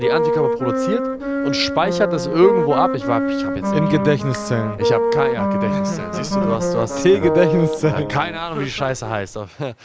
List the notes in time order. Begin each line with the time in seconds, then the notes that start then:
0.00 A#3
0.58 C4
1.19 C#4
1.81 F3
2.39 A#3
2.68 C4
2.98 C#4
3.61 G3
4.17 G#3
4.79 A#3
5.36 G3
5.95 G#3
6.29 G3
6.57 F3
6.88 C#3
7.19 D#3
7.79 G#2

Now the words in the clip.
die Antikörper produziert und speichert das irgendwo ab. Ich war, ich habe jetzt In Gedächtniszellen. Ich habe keine, ja, Gedächtniszellen. Siehst du, du hast, du hast T-Gedächtniszellen. ja, keine Ahnung, wie die Scheiße heißt. Auf,